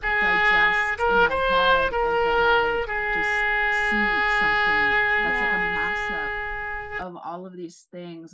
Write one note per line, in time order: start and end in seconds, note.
0.02 0.98 G#4
0.98 1.29 A#4
1.29 1.91 C5
1.91 2.87 A#4
2.87 7.02 G#4